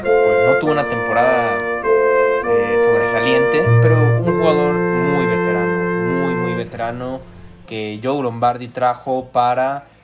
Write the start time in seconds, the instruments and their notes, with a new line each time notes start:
0.00 tuba A3, trombone F4, horn C5, trumpet F5
0.62 tuba A#3, horn A#4, trumpet D5
1.83 tuba A3, trumpet C5, horn C5
2.42 tuba A#3, horn A#4, trumpet D5
3.64 tuba A#2
4.23 tuba F3, horn A4, trumpet C5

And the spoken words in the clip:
pues no tuvo una temporada eh, sobresaliente, pero un jugador muy veterano, muy, muy veterano, que Joe Lombardi trajo para